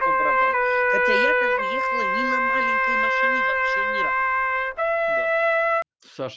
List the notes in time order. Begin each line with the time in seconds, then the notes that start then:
0.00 C5
0.53 B4
1.57 C5
4.77 E5